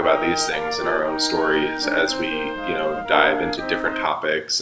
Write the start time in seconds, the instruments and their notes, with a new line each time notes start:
0.00 bassoon D#4, clarinet A#4, oboe D#5, flute G5
0.50 bassoon A#3, oboe D5, flute F5
0.78 clarinet F4, flute G5
0.89 flute G#5
1.01 clarinet D#4, bassoon D#4, oboe A#4, flute G5
1.80 bassoon D4
2.06 bassoon C4, oboe C5
2.29 bassoon A#3
2.55 bassoon G#3, flute F5
3.04 bassoon A#3, clarinet D4, oboe A#4
3.32 oboe G#4
3.56 bassoon C4, clarinet D#4, oboe G4, flute D#5
3.83 oboe C5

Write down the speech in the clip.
about these things in our own stories as we, you know, dive into different topics